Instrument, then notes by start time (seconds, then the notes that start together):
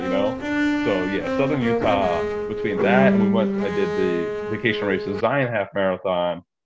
double bass
0.00 C4
0.40 D4
1.21 C4
1.61 A#3
1.84 C4
1.99 G#3
2.82 G3
3.59 G#3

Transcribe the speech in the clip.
You know. So yeah, Southern Utah. Between that and we went, I did the vacation races Zion half marathon